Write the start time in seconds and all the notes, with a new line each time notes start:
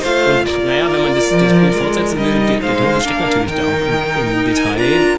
0.00 A3 F4 C5 F5
0.44 A#3 A#4 D5
1.30 F3
1.73 G#3
2.16 G3 D#4 D#5
2.60 G#3 C5 F5
3.04 A#3 D4 A#4
3.47 D#3 D#4 G5
4.30 D#4
4.54 G#5
4.76 D4 F4 A#5